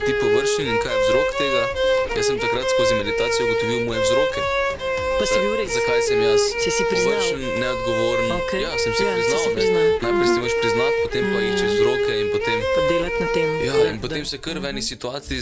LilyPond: \new Staff \with { instrumentName = "violin" } { \time 4/4 \tempo 4 = 138 gis'4. ais'8 c''4 cis''4 | c''8. ais'16 gis'8 ais'8 c''4 ais'4~ | ais'4 c''4 cis''4 c''4~ | c''4 ais'4 gis'4 ais'4~ |
ais'4 c''2. | ais'2 a'4 f'4 | ais'4. gis'2~ gis'8~ | gis'8 ais'8 c''4 ais'4. a'8 | }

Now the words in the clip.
ti površen in kaj je vzrok tega. Jaz sem takrat skozi meditacijo ugotovil moje vzroke. Pa si bil res. Zakaj sem jaz Si si priznal? površen, neodgovoren? Okej. Ja, sem si Ja, si priznal. si ne. priznal. Mhm. Najprej si moraš priznati, potem pa iščeš vzroke in potem. Pa delati na tem. Ja, da- in potem da- se kar v eni situaciji